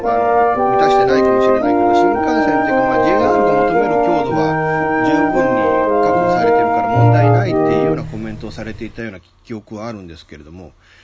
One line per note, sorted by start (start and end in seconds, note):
0.00 0.55 A#3
0.00 0.53 A#4
0.00 1.07 D5
0.00 0.56 F5
0.55 1.08 B3
0.55 1.61 G4
0.55 1.09 G5
1.07 1.60 C4
1.07 1.60 C5
1.07 1.62 D#5
1.60 2.13 D4
1.60 2.16 F4
1.60 2.66 A#4
1.60 2.13 F5
2.13 2.40 D#4
2.13 3.75 D#4
2.13 3.19 G5
2.40 2.67 D4
2.66 2.92 C4
2.66 3.72 C5
2.92 3.18 A#3
3.19 3.72 G#3
3.19 4.25 F5
3.72 4.25 A#3
3.72 4.28 D4
3.72 5.32 A#4
4.29 4.80 D#3
4.29 6.92 D#4
4.29 5.89 G5
4.80 5.05 D#4
5.05 5.31 D4
5.33 5.60 C4
5.33 6.40 C5
5.60 5.84 A#3
5.84 6.11 G#3
5.84 7.44 F5
6.13 6.39 F3
6.40 6.93 A#3
6.40 7.16 A#4
6.92 7.45 A#2
6.92 7.45 D4
7.16 7.43 G#4
7.44 7.98 D#3
7.44 8.00 A#3
7.44 7.99 G4
7.44 7.98 D#5